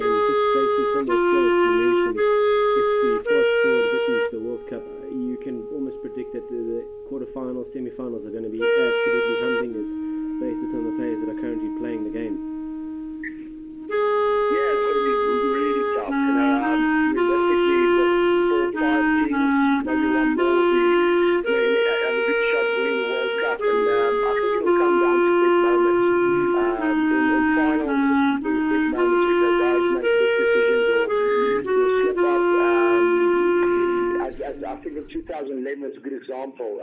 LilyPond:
\new Staff \with { instrumentName = "clarinet" } { \time 4/4 \tempo 4 = 56 gis'4 f'4 gis'4 ais'4 | gis'1 | ais'4 dis'2.~ | dis'4 gis'2 cis'8 dis'8 |
f'4. dis'8 cis'8 dis'8 f'4 | ais'2 gis'4 f'4~ | f'4 dis'4 cis'8 dis'8 f'4 | ais'4 gis'8 fis'8 f'2 | }